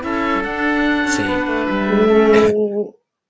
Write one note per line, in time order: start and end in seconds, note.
0.00 0.44 C#4
0.00 0.41 E4
0.00 1.26 A4
0.00 0.44 E5
0.44 1.04 D4
0.44 2.07 D4
0.44 1.65 F#5
1.04 1.25 C#4
1.26 1.47 B3
1.26 2.08 B4
1.47 1.67 A3
1.65 2.08 G3
1.65 2.48 E5
2.07 2.48 A3
2.07 2.48 C#4
2.07 2.29 A4
2.30 2.48 E4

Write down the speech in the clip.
Né? Sim. E,